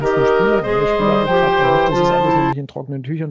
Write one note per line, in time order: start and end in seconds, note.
0.00 0.64 D#3
0.00 0.62 G4
0.00 0.62 A#4
0.00 1.25 D#5
0.62 0.97 G#3
0.62 1.26 G#4
0.62 2.53 C5
0.98 1.26 G3
1.25 1.58 F3
1.25 1.92 G4
1.25 1.89 G5
1.61 1.92 E3
1.90 2.53 F3
1.90 2.22 F4
1.90 2.53 A5
2.22 2.53 E4